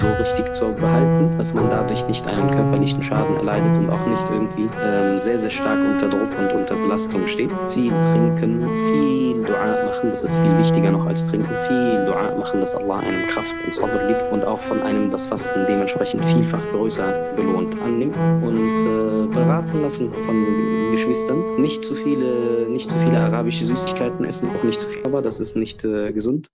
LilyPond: \new Staff \with { instrumentName = "double bass" } { \time 4/4 \tempo 4 = 76 b4 e4 b,4 cis4 | dis8 e8 fis4 b4 cis'4 | b8 a8 gis8 fis8 e4 a4 | b4 e4. b4.~ |
b8 e'4 b4 c'4 b8~ | b8 e8 gis8 b8 a8 gis8 e8 a8~ | a8 e8 gis8 a2~ a8~ | a4 e4 fis4 gis4 | }